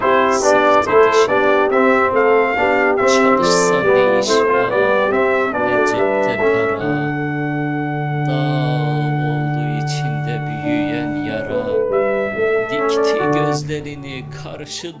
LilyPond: <<
  \new Staff \with { instrumentName = "trumpet" } { \time 4/4 \tempo 4 = 141 c''4 d''4 c''4 d''4 | e''4 f''2 e''4 | d''2 c''4 d''4 | e''4 d''4 e''2 |
fis''1~ | fis''1~ | fis''1 | e''2~ e''8 d''4. | }
  \new Staff \with { instrumentName = "horn" } { \time 4/4 g'2 a'4 g'4~ | g'4 a'4 g'2 | a'4 g'8 f'8 e'8 c'8 g'4~ | g'4 fis'4 b'4 a'4~ |
a'1~ | a'1~ | a'2. b'4~ | b'4 a'2. | }
  \new Staff \with { instrumentName = "trombone" } { \time 4/4 e'4 d'4 e'4 d'4 | c'2 d'4 c'4~ | c'4 b4 c'8 f'8 b4 | c'4 d'2 cis'4 |
d'1~ | d'1~ | d'1~ | d'2 cis'4 fis'4 | }
  \new Staff \with { instrumentName = "tuba" } { \time 4/4 c'4 b4 a4 b4 | c'4 a4 b4 c'4 | f4 g4 a4 g4 | c'4 b8 a8 g4 a4 |
d1~ | d1~ | d4 d'4. cis'8 b8 a8 | g4 a2 d4 | }
>>